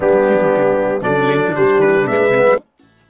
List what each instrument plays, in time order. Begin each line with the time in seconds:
0.00 tuba G3, trombone B3, horn D4, trumpet G4
1.01 tuba F#3, trombone D4, horn A4, trumpet D5
1.55 tuba G3, horn G4, trumpet C5
1.80 trumpet B4
2.06 tuba G#3, horn B4, trumpet E5
2.36 trombone B3